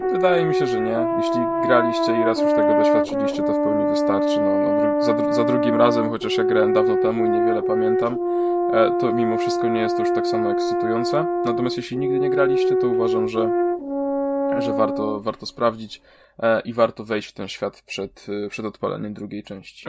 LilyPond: \new Staff \with { instrumentName = "horn" } { \time 4/4 \tempo 4 = 126 fis'2 e'2~ | e'4 d'4. cis'8 d'4~ | d'1~ | d'4 fis'2 f'4 |
fis'4 f'2.~ | f'1~ | f'4 fis'2. | f'4 cis'2. | }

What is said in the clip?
Wydaje mi się, że nie. Jeśli graliście i raz już tego doświadczyliście, to w pełni wystarczy. No, no dru za, za, drugim razem, chociaż ja grałem dawno temu i niewiele pamiętam, e, to mimo wszystko nie jest to już tak samo ekscytujące. Natomiast jeśli nigdy nie graliście, to uważam, że że warto, warto sprawdzić e, i warto wejść w ten świat przed, e, przed odpaleniem drugiej części.